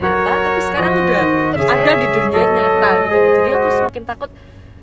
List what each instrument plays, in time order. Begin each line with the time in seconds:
0.00 tuba F#3, trombone F#4, horn A#4, trumpet C#5
0.76 tuba F3, horn C5, trumpet D#5
1.16 tuba D#3
1.54 tuba C#3, trombone G#4, horn C#5, trumpet E5
2.32 tuba F#3, trombone A4, trumpet D#5
3.10 tuba G#3, trombone G#4, horn C5
3.52 trombone F#4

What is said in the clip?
nyata tapi sekarang udah Terjadi. ada di dunia nyata gitu loh. Jadi aku semakin takut